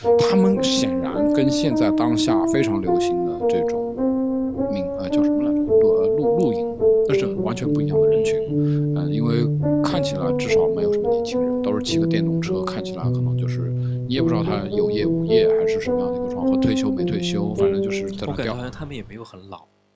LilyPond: \new Staff \with { instrumentName = "tuba" } { \time 4/4 \tempo 4 = 106 ais4 c'4 d'4 dis'4 | e'4 f'4 ais4 c'4 | cis'4 d'4 a4 ais4 | a8 g8 fis8 d8 a4 d4~ |
d4 d'8 cis'8 b8 a8 gis8 ais8 | b4 e4 fis4 b,4~ | b,4 e8 fis8 gis8 e8 a4 | b4 c'4 f4 g4 | }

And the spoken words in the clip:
他们显然跟现在当下非常流行的这种民呃叫什么来着露呃露露营，那是完全不一样的人群。嗯嗯，因为看起来至少没有什么年轻人，都是骑个电动车，看起来可能就是你也不知道他有业无业还是什么样的一个状况，或退休没退休，反正就是在我感觉那钓。好像他们也没有很老，